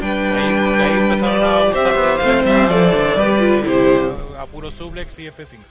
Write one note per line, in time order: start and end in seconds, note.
0.00 1.70 G3
0.00 1.21 D4
0.00 1.72 B4
0.00 1.22 G5
1.25 2.22 G4
1.25 1.73 D5
1.72 1.94 C4
1.72 3.16 C5
1.72 2.17 E5
1.94 2.18 B3
2.17 2.44 A3
2.17 2.69 C4
2.17 2.41 F5
2.44 2.67 G3
2.44 2.68 E5
2.67 2.92 F3
2.67 3.17 A4
2.67 3.65 D5
2.93 3.15 D3
3.15 3.63 G3
3.15 3.39 G4
3.15 3.65 B4
3.39 3.62 F4
3.62 4.14 C3
3.62 4.11 E4
3.62 4.15 G4
3.62 4.15 C5